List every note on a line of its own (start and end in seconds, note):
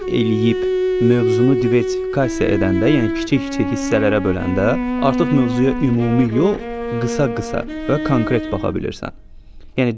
0.00 2.18 F#4
2.21 3.30 E4
3.30 4.38 C#4
4.38 6.00 B3
6.00 6.27 A#3
6.31 6.58 G#3
6.59 7.67 A#3
7.67 8.76 D#4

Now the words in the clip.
eləyib mövzunu diversifikasiya edəndə, yəni kiçik-kiçik hissələrə böləndə, artıq mövzuya ümumi yox, qısa-qısa və konkret baxa bilirsən. Yəni